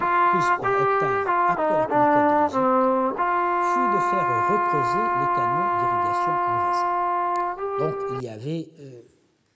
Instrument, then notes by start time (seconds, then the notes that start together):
trombone
0.00 F4
0.63 G4
1.26 F4
1.57 D#4
1.89 D4
2.51 C4
3.18 F4
7.57 G4